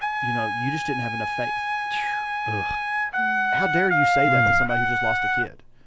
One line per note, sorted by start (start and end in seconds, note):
0.00 3.12 G#5
3.12 3.89 F#5
3.89 4.67 F5
4.68 5.46 F#5